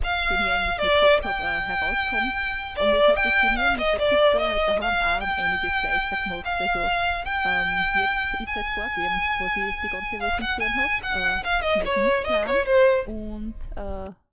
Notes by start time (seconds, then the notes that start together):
0.03 F5
0.78 D5
1.22 G5
2.76 D5
3.16 G5
3.56 F5
3.78 D#5
3.98 D5
4.38 D#5
4.81 F5
5.20 G5
6.45 F5
7.24 G5
8.46 G#5
10.20 F5
10.40 F#5
10.59 G#5
11.03 F#5
11.44 F5
11.61 D#5
11.85 C#5
12.24 D#5
12.47 C#5
12.65 C5